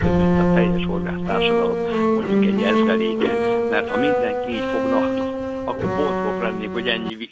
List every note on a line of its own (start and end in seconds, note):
0.01 1.28 F3
1.28 1.91 A#3
1.91 2.23 A3
2.26 2.56 G3
2.56 3.21 A3
3.24 3.87 A#3
3.87 4.52 B3
4.52 5.81 C4
5.82 7.10 F#3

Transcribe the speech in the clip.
több, mint a teljes horgász társadalom, mondjuk egy ezreléke, mert ha mindenki így fogna, akkor boldogok lennék, hogy ennyi,